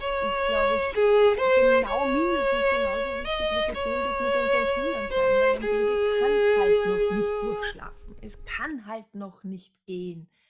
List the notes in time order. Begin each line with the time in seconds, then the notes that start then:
0.00 C#5
0.95 G#4
1.37 C5
1.86 C#5
3.24 D#5
3.74 C#5
5.10 C5
5.61 G#4